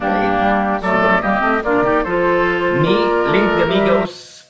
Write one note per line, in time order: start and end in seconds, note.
0.00 0.39 G2
0.00 0.81 A#3
0.00 0.80 D4
0.00 0.81 G4
0.39 0.80 G3
0.81 1.22 F#3
0.81 1.22 A3
0.81 1.22 A4
0.81 1.22 D5
1.22 1.41 G3
1.22 1.39 A#3
1.22 1.62 G4
1.22 1.62 D#5
1.39 1.61 A3
1.39 1.60 C4
1.63 2.04 A#3
1.63 1.83 D4
1.63 1.83 F4
1.63 2.03 D5
1.83 2.03 D#4
1.83 2.04 G4
2.03 2.85 F3
2.03 3.65 F4
2.03 2.85 A4
2.03 2.84 C5
2.84 3.25 A#3
2.84 4.05 A#4
2.84 3.66 D5
3.25 3.66 A3
3.65 4.05 G4
3.65 4.05 E5
3.71 4.05 G3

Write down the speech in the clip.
caí súper bien. Mi link de amigos